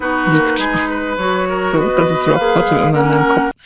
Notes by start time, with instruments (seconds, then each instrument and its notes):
0.00 bassoon B3, clarinet D#4, oboe F#4, flute B4
0.32 bassoon A#3
0.58 bassoon G#3, oboe G#4
0.90 oboe B4
1.17 bassoon F#3, clarinet F#4, flute C#5
1.49 oboe A#4
1.75 bassoon B3, oboe B4, flute D#5
2.34 bassoon A#3, clarinet G#4, flute F5
2.66 bassoon G#3
2.92 bassoon A#3, clarinet C#4, oboe A#4, flute F#5